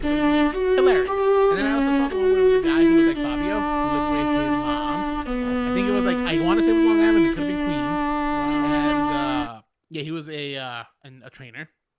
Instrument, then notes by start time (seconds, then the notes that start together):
viola
0.02 D4
0.53 F#4
1.06 G4
1.57 C#4
2.10 F#4
2.63 E4
3.15 D4
5.26 B3
6.30 E4
7.36 D4